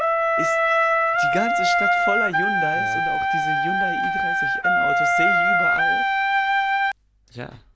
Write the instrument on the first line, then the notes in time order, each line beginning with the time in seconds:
trumpet
0.00 E5
1.14 F5
2.32 G5
4.63 F5
5.77 G5